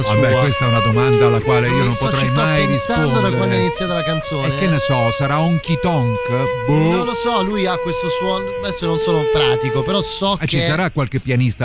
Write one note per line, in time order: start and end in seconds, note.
0.00 0.47 C5
0.48 0.93 C#5
0.93 1.40 G#4
1.43 1.64 A4
1.64 1.88 B4
1.91 3.07 C#5
3.07 3.29 B4
3.29 3.75 A#4
3.75 4.22 D#5
4.22 5.63 C#5
5.64 7.02 B4
7.02 7.49 A#4
7.51 8.80 B4
8.80 10.21 A4